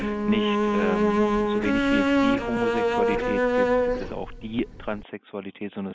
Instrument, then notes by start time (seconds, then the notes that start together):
cello
0.00 G#3
1.64 C#4
2.38 A#3
3.20 B3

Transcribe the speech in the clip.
nicht ähm, so wenig wie es die Homosexualität gibt, gibt es auch die Transsexualität, sondern